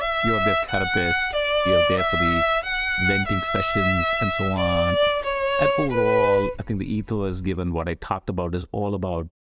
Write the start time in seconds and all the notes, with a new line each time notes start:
0.00 E5
0.68 F#5
1.33 D5
1.97 E5
2.62 F#5
3.25 E5
4.57 D5
5.23 C#5
5.90 B4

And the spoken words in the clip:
you're their therapist, you're there for the venting sessions and so on. And overall, I think the ethos given what I talked about is all about